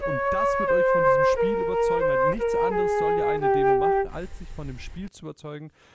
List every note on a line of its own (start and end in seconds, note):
0.00 0.67 C#5
0.67 1.35 C5
1.36 2.00 A#4
2.00 2.34 C5
2.39 2.71 A#4
2.71 3.39 G#4
3.40 4.08 G4